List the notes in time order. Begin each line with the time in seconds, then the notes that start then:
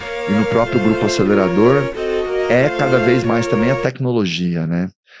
0.00 A#3 A#4 C#5 F5
0.61 A3 F4 C5
1.27 A#3 A#4 C#5
1.62 C#4
1.93 C4 F#4 A4 D#5
2.25 A#3 A#4
2.56 A3 F4 C5 F5
3.23 A#3 A#4 C#5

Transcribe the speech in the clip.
e no próprio grupo acelerador, é cada vez mais também a tecnologia, né?